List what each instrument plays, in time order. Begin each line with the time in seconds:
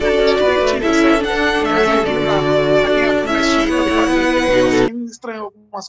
0.00 cello D4, viola F#4, violin A4 D5
0.19 cello C#4
0.40 cello B3, violin B4
0.60 cello A3
0.79 cello C#4, viola E4, violin A4 E5
1.19 viola D4, cello D4, violin F#5
1.61 cello A3, violin E5
1.83 viola C#4
2.04 cello D3, viola F#4, violin D5
2.84 cello D4
3.25 cello C#4, viola E4, violin E5
3.66 cello B3, violin C#5 F#5
3.89 cello A3
4.07 cello B3, violin B4
4.48 cello B2, viola D#4
4.70 violin A4